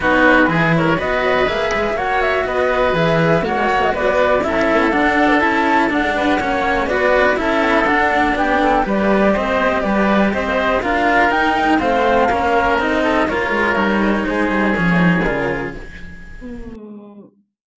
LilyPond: <<
  \new Staff \with { instrumentName = "flute" } { \time 4/4 \tempo 4 = 122 b'4. cis''8 dis''4 e''4 | fis''8 e''8 dis''4 e''4 fis''4 | d''4 e''4 fis''4 a''4 | fis''2 d''4 e''4 |
fis''4 g''4 d''4 dis''4 | d''4 dis''4 f''4 g''4 | f''2 dis''4 cis''4~ | cis''4 c''4 cis''4 ais'4 | }
  \new Staff \with { instrumentName = "oboe" } { \time 4/4 fis'4 gis'8 ais'8 b'2 | cis''4 b'2 cis''4 | b'4 a'2.~ | a'8 b'8 cis''4 b'4 a'4~ |
a'4 g'8 a'8 b'4 c''4 | b'4 c''4 ais'2 | c''4 ais'4. a'8 ais'4~ | ais'4 gis'2. | }
  \new Staff \with { instrumentName = "cello" } { \time 4/4 dis'4 e'4 fis'4 gis'4 | fis'2 gis'4 fis'4~ | fis'4 e'4 d'4 e'4 | d'4 cis'4 fis'4 e'4 |
d'2 g'2~ | g'2 f'4 dis'4 | c'4 cis'4 dis'4 f'4 | dis'2 cis'8 dis'8 f'4 | }
  \new Staff \with { instrumentName = "cello" } { \time 4/4 b4 e4 b4 ais8 gis8 | ais4 b4 e4 ais4 | b4 cis'4 d'4 cis'4 | d'4 ais4 b4 cis'4 |
d'4 b4 g4 c'4 | g4 c'4 d'4 dis'4 | a4 ais4 c'4 ais8 gis8 | g4 gis8 g8 f4 cis4 | }
>>